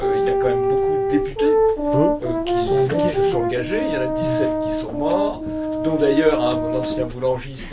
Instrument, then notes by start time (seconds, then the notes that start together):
horn
0.00 G4
1.36 A4
1.76 D4
2.24 E4
2.45 F4
2.66 G4
2.92 D4
3.13 G4
3.32 F4
3.56 D#4
4.91 D4
5.36 D#4